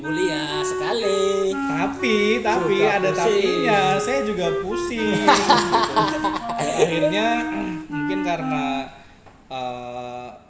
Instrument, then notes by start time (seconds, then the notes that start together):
clarinet
0.00 D#4
0.47 F#4
0.99 G#4
1.48 C#4
1.95 F#4
2.42 F4
2.92 F#4
3.41 G#4
4.40 G4
4.67 F4
4.94 D#4
5.42 F4
5.88 D#4
6.38 A#3
6.87 D#4
7.88 D4
8.35 C4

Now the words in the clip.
mulia sekali. tapi tapi Suka ada pusing. tapinya saya juga pusing gitu. Dan akhirnya mungkin karena eh,